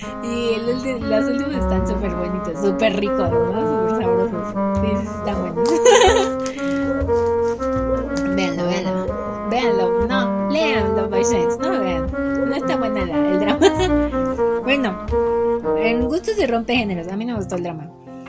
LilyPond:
\new Staff \with { instrumentName = "bassoon" } { \time 4/4 \tempo 4 = 119 gis2 cis'4 fis4 | gis4 cis4 c'8 ais8 a4 | ais8 gis8 g4 gis4 ais4 | c'4 cis'4 ais4 c'4 |
cis'4 f8 fis8 gis4 ais4 | g4 a4 ais4 c'4 | cis'4 c'4 d'4 dis'8 d'8 | c'8 ais8 gis4 ais4 dis4 | }